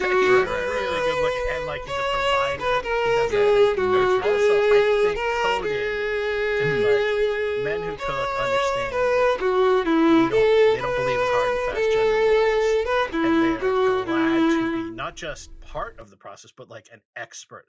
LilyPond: \new Staff \with { instrumentName = "violin" } { \time 4/4 \tempo 4 = 128 fis'4 b'2. | cis''4. b'8 ais'4 gis'4 | fis'4 gis'2 ais'4 | gis'1~ |
gis'4 cis''2 b'4 | fis'4 e'4 a'4 b'4~ | b'4 a'2~ a'8 b'8 | e'4 fis'4 e'2 | }